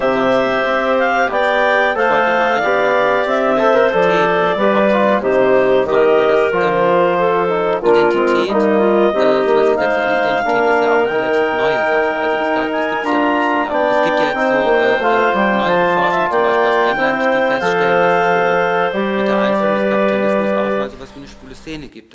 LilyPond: <<
  \new Staff \with { instrumentName = "clarinet" } { \time 4/4 \tempo 4 = 92 e''4. f''8 g''4 f''4~ | f''4 e''4 d''2 | c''4 dis''4 c''2 | ais'4 dis''2 f''4~ |
f''4 g''2~ g''8 gis''8 | ais''4 g''2 f''8 g''8 | a''4 g''2 f''4~ | f''4 d''2. | }
  \new Staff \with { instrumentName = "clarinet" } { \time 4/4 c''2 d''4 c''4 | d''4. c''4. b'4 | g'4 ais'2 a'4 | f'4 dis'8 f'8 g'4 c''4 |
ais'1~ | ais'4 d''4 c''2~ | c''8 d''16 e''16 d''4 c''2~ | c''2 b'2 | }
  \new Staff \with { instrumentName = "trombone" } { \time 4/4 g'2. a'4 | g'4. a'16 ais'16 a'4 g'8 f'8 | dis'4 g'4 f'4. dis'8 | d'8 c'8 ais4 dis'2 |
d'4 dis'2. | f'4 d'4 dis'4 f'4~ | f'2 e'4 a'4~ | a'4 g'2. | }
  \new Staff \with { instrumentName = "bassoon" } { \time 4/4 c4 c'4 b4 a4 | b4 c'4 f4 g4 | c4 dis4 f2 | ais8 gis8 g4 c'8 ais8 gis4 |
ais4 dis2 dis'4 | d'4 b4 c'8 ais8 a8 g8 | f4 ais4 c'4 f4~ | f4 g2. | }
>>